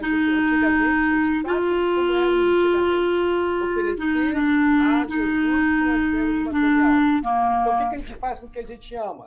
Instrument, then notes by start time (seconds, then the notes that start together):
clarinet
0.00 D#4
1.45 F4
3.97 D#4
4.33 D4
5.08 D#4
6.51 D4
7.22 A#3